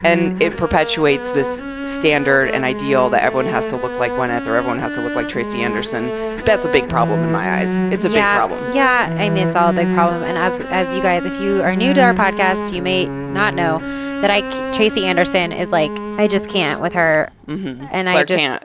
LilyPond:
\new Staff \with { instrumentName = "cello" } { \time 4/4 \tempo 4 = 113 fis8. gis16 ais4 b4 cis'4 | b8 a8 gis4 a4 b4 | cis'4 d'4 gis4 a4 | b4 e4 fis4 gis8 ais8 |
b4 e4 fis4 b4 | c'4 cis'4 fis4 gis4 | cis2 cis'4 c'4 | cis'4 gis2. | }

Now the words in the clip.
And it perpetuates this standard and ideal that everyone has to look like Gwyneth or everyone has to look like Tracy Anderson. That's a big problem in my eyes. It's a yeah, big problem. Yeah, I mean it's all a big problem. And as as you guys, if you are new to our podcast, you may not know that I Tracy Anderson is like I just can't with her, and I just can't